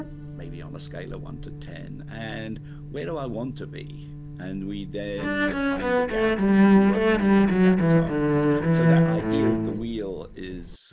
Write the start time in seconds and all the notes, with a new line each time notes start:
0.00 D3
5.23 D4
5.51 C#4
5.80 B3
6.10 A3
6.37 G3
6.93 A3
7.19 G3
7.50 F#3
7.79 E3
8.08 D3
8.62 E3
9.19 A2